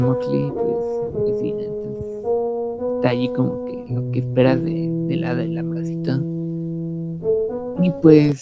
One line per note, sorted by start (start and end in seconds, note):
0.00 0.53 B3
0.55 1.11 A#3
1.13 2.23 G#3
2.23 2.78 A#3
2.78 3.89 B3
3.89 4.42 B2
4.42 7.20 E3
7.22 7.48 A3
7.48 7.75 B3
7.75 8.03 C#4
8.05 8.32 A3